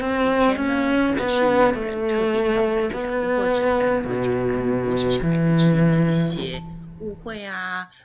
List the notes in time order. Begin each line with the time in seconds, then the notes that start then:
0.00 C4
0.56 C#4
1.18 B3
1.74 A3
2.93 B3
4.04 B2
5.21 E3